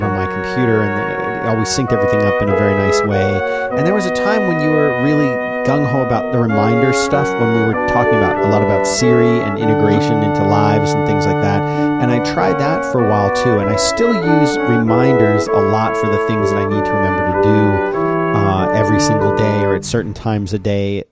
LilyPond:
<<
  \new Staff \with { instrumentName = "trumpet" } { \time 4/4 \tempo 4 = 97 cis''2. dis''4 | e''4 fis''4 dis''2~ | dis''2~ dis''8 f''4 fis''8~ | fis''8 d''4 e''2 fis''8~ |
fis''1~ | fis''4 d''4 e''4 fis''4 | e''4 cis''2 d''4 | b'4 cis''4 d''4 b'4 | }
  \new Staff \with { instrumentName = "horn" } { \time 4/4 ais'2. b'4~ | b'4 cis''4 b'2~ | b'2 ais'8 gis'4 ais'8~ | ais'8 fis'4 b'4 a'4.~ |
a'2.~ a'8 b'8 | cis''4 b'4. a'4. | gis'4 a'2. | g'2 a'4. g'8 | }
  \new Staff \with { instrumentName = "trombone" } { \time 4/4 fis'1 | gis'4 fis'2.~ | fis'2~ fis'8 cis'4.~ | cis'8 d'2 cis'4 d'8~ |
d'1 | cis'4 fis'4 e'4 d'8 cis'8 | b4 e'2 d'4~ | d'4 e'4 d'2 | }
  \new Staff \with { instrumentName = "tuba" } { \time 4/4 fis2. b4 | ais8 gis8 ais4 b2~ | b2~ b8 cis'4 fis8~ | fis8 b8 a8 g4 a4 d8~ |
d2. d'4 | ais4 b4 cis'4 d'4 | e'4 a4. g8 fis4 | g8 fis8 e4 fis8 d8 g4 | }
>>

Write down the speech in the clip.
it on my computer, and then it, always synced everything up in a very nice way. And there was a time when you were really gung ho about the reminder stuff when we were talking about a lot about Siri and integration mm-hmm. into lives and things like that. And I tried that for a while too, and I still use reminders a lot for the things that I need to remember to do uh, every single day or at certain times a day.